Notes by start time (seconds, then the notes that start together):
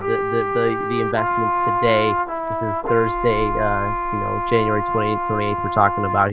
0.00 G4
1.16 F4
2.27 E4
2.86 F4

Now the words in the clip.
the, the the the investments today this is Thursday, uh, you know, January 28th, 28th, we're talking about